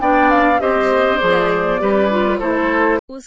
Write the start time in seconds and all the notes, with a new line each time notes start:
0.00 B3 D4 D5 G5
0.30 F5
0.59 C4 G4 C5 D#5
1.17 F3 G#4 D5
1.79 G3 G4 B4
2.10 F4
2.39 A3 E4 A4 C5